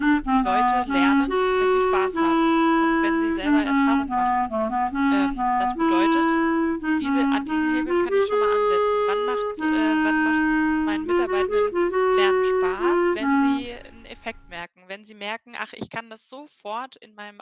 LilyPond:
\new Staff \with { instrumentName = "clarinet" } { \time 4/4 \tempo 4 = 141 d'8 c'8 b4 cis'4 fis'4~ | fis'4 e'2. | d'8 cis'4 b4 a8 b8 cis'8~ | cis'8 b4 e'2~ e'8 |
dis'8 cis'4 dis'4 f'8 g'8 gis'8~ | gis'2~ gis'8 dis'4.~ | dis'2 f'8 fis'8 gis'8 f'8 | fis'2 f'4 cis'4 | }